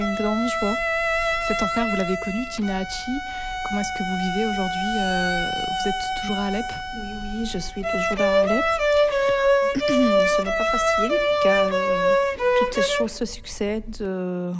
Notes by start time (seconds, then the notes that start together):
0.00 E5
2.61 F#5
7.82 E5
8.17 D5
8.46 E5
8.78 D5
9.10 C#5
9.79 D5
10.45 E5
11.09 D5
11.70 C#5
12.38 B4
12.74 C#5
12.88 D5